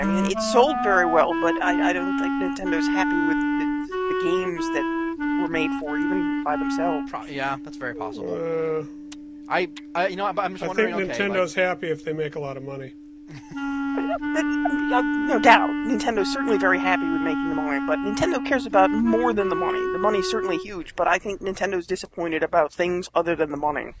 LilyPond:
\new Staff \with { instrumentName = "clarinet" } { \time 4/4 \tempo 4 = 93 g8 a8 b4 e'8 d'8 cis'4 | d'2 fis'4 e'4 | d'8 cis'8 d'4 cis'4 d'4~ | d'1~ |
d'1~ | d'4 cis'4 d'2~ | d'4 cis'2.~ | cis'4 d'8 e'8 fis'2 | }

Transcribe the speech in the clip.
I mean, it sold very well, but I, I don't think Nintendo's happy with the, the games that were made for even by themselves. Pro- yeah, that's very possible. Uh, I, I you know I'm just I think wondering okay, like- Nintendo's happy if they make a lot of money. But uh, no doubt, Nintendo's certainly very happy with making the money. But Nintendo cares about more than the money. The money's certainly huge, but I think Nintendo's disappointed about things other than the money.